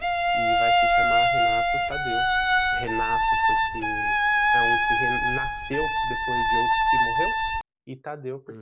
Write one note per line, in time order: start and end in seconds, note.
0.00 1.90 F5
1.90 2.86 F#5
2.86 3.81 A5
3.81 5.71 G#5
5.71 7.61 A5